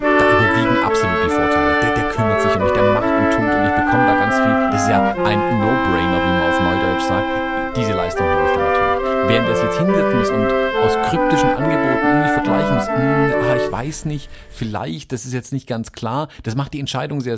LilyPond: <<
  \new Staff \with { instrumentName = "flute" } { \time 4/4 \tempo 4 = 140 d''4 e''2 fis''4~ | fis''4 e''4 d''4 e''4 | fis''4 g''4 e''4 f''4 | gis''4 g''2.~ |
g''2 e''4 g''4 | f''4 e''4 d''2 | e''4 fis''4 g''4 e''4 | fis''4 e''2 d''4 | }
  \new Staff \with { instrumentName = "oboe" } { \time 4/4 a'4. b'8 cis''4 d''4~ | d''4 cis''4 b'4 a'4~ | a'4 g'2 gis'8 ais'8 | c''1~ |
c''2. d''8 c''8 | d''4 c''2 b'4 | c''2 b'4 a'4~ | a'4 b'4 a'2 | }
  \new Staff \with { instrumentName = "clarinet" } { \time 4/4 fis'4 e'4 a'2~ | a'4. g'8 fis'4 e'4 | d'2 c'2 | f'4 e'2.~ |
e'2 a'4 g'4~ | g'2 a'4 g'4~ | g'4 a'4 d'4 e'4 | d'4. cis'16 b16 cis'4 fis'4 | }
  \new Staff \with { instrumentName = "bassoon" } { \time 4/4 d'4 cis'4 a4 d'4~ | d'4 a4 b4 cis'4 | d'4 b4 c'4 gis8 g8 | f4 c'2.~ |
c'2. b4~ | b4 c'4 f4 g4 | c'4 a4 b4 cis'4 | d'4 g4 a4 d4 | }
>>